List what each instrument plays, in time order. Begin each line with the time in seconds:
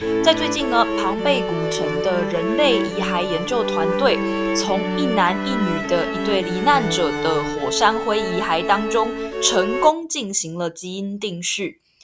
0.00 cello A2, viola C#4, violin E4 A4
0.30 viola D4, violin B4
0.57 cello A3, viola E4, violin A4 C#5
0.87 cello G#3
1.15 cello F#3, viola F#4, violin D5
1.49 cello E3
1.77 cello D3
2.04 cello G3
2.33 cello A3, viola E4, violin C#5
2.61 cello G3
2.91 cello F#3, viola D4, violin D5
3.21 cello D3
3.48 cello G3, violin G4 B4
4.06 viola E4, violin A4 C#5
4.65 cello F#3, viola D4, violin D5
5.24 cello G3, violin B4 E5
5.81 cello A3, viola C#4, violin A4
6.13 cello G3
6.39 cello F#3, viola D4, violin F#5
6.71 cello E3
6.99 cello D3
7.57 cello A3, viola C#4, violin E5
9.31 viola F#4, violin C#5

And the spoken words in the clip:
在最近呢，庞贝古城的人类遗骸研究团队从一男一女的一对罹难者的火山灰遗骸当中，成功进行了基因定序。